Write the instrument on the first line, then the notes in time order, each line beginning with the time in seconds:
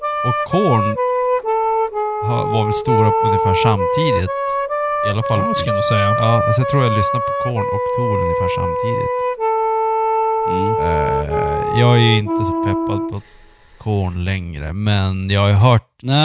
saxophone
0.00 D5
0.48 C#5
0.94 B4
1.42 A4
1.90 G#4
2.83 A4
3.75 B4
4.24 C#5
4.67 D5
5.19 C#5
5.65 D5
6.58 C#5
7.54 B4
9.37 A4
11.26 G#4
12.22 E4